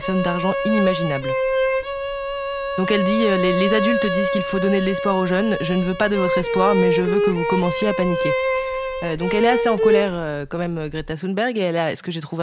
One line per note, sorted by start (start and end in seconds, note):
0.00 1.22 C#5
1.22 1.83 C5
1.83 6.12 C#5
6.13 6.42 C5
6.42 7.04 A#4
7.04 7.34 G#4
7.34 7.62 A#4
7.62 9.15 C5
9.19 9.76 A#4
9.76 10.07 A4